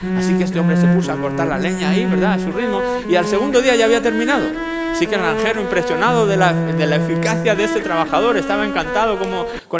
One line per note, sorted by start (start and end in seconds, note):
0.01 0.52 F#3
0.53 1.03 F3
1.03 1.51 C#3
1.51 2.51 F#3
2.51 3.02 B3
3.02 3.53 G#3
3.54 4.03 C#4
4.03 4.54 D#4
4.54 5.04 E4
5.04 5.54 A3
5.54 6.04 B3
6.05 7.54 E3
7.54 7.79 E4
7.82 8.06 D#4
8.06 8.82 C#4
8.83 9.03 B3
9.03 9.54 A#3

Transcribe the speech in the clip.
Así que este hombre se puso a cortar la leña ahí, ¿verdad? A su ritmo, y al segundo día ya había terminado. Así que el granjero, impresionado de la, eficacia de este trabajador, estaba encantado como, con